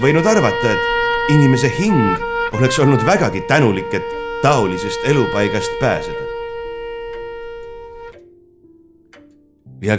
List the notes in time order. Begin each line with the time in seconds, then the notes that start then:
0.00 A#4
1.87 A4
2.18 A#4
2.52 C5
2.80 A4
3.12 A#4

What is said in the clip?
võinud arvata, et inimese hing oleks olnud vägagi tänulik, et taolisest elupaigast pääseda. ja